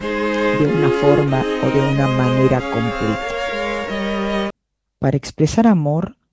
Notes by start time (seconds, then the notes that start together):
0.00 G#3 D#4 G#4 C5
0.62 C#4 F4 G#4
1.27 C4 D#4 G#4 D#5
1.62 A#4
1.93 G#3 G#4 C5
2.56 C#4 C#5 F5
2.89 C4
3.21 A#3 A#4
3.51 G#3
3.88 G3 D#5